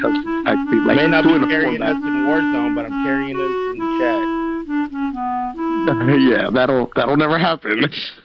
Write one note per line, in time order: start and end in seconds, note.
0.00 0.22 D4
0.22 0.43 E4
0.43 0.64 C#4
0.64 1.75 D4
1.79 1.99 C#4
1.99 2.85 D4
2.85 3.30 C#4
3.30 3.75 F#4
3.76 4.64 E4
4.64 4.87 D4
4.90 5.11 C#4
5.11 5.54 B3
5.54 6.43 E4